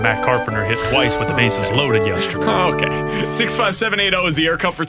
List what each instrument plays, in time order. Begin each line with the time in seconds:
0.00 tuba B3, trombone D4, horn B4, trumpet G5
0.47 tuba C#4, trombone E4, horn A4, trumpet E5
0.93 trombone D4, tuba D4, trumpet F#5
1.38 tuba G3, horn B4, trumpet E5
1.86 tuba A3, trombone C#4, horn A4
2.12 horn G4
2.30 tuba D3, trombone A3, horn F#4, trumpet D5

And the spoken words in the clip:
Matt Carpenter hit twice with the bases Okay. loaded yesterday. Okay. 65780 is the Air Comfort